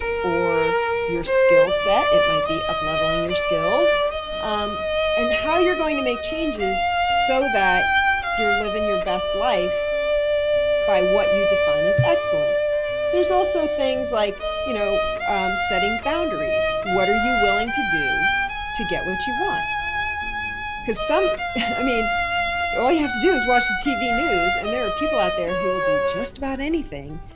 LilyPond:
\new Staff \with { instrumentName = "violin" } { \time 4/4 \tempo 4 = 73 ais'4. c''8 d''4 dis''4 | d''4 dis''2. | f''4 g''4 f''8 dis''8 d''4~ | d''1~ |
d''4. dis''4 f''4 dis''8~ | dis''8 f''4 g''4 gis''4.~ | gis''4. dis''8 f''2 | fis''4 f''4 dis''4 cis''4 | }